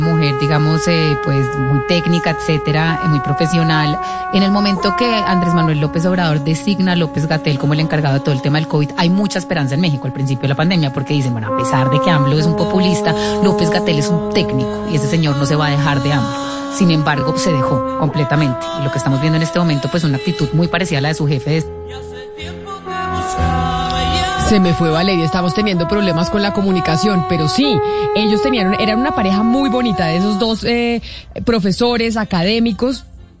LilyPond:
\new Staff \with { instrumentName = "trombone" } { \time 4/4 \tempo 4 = 63 gis'2. fis'4~ | fis'4 f'4 cis'2~ | cis'1 | c'4 gis2. |
cis'2 c'4 e'4~ | e'4 gis'2. | fis'2. e'4 | fis'4 gis'4 fis'2 | }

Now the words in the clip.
mujer, digamos, eh, pues muy técnica, etcétera, eh, muy profesional, en el momento que Andrés Manuel López Obrador designa a López Gatel como el encargado de todo el tema del COVID, hay mucha esperanza en México al principio de la pandemia, porque dicen, bueno, a pesar de que AMLO es un populista, López Gatel es un técnico y ese señor no se va a dejar de AMLO. Sin embargo, se dejó completamente. Y lo que estamos viendo en este momento, pues una actitud muy parecida a la de su jefe de Se me fue Valeria, estamos teniendo problemas con la comunicación, pero sí, ellos tenían, eran una pareja muy bonita de esos dos eh, profesores académicos.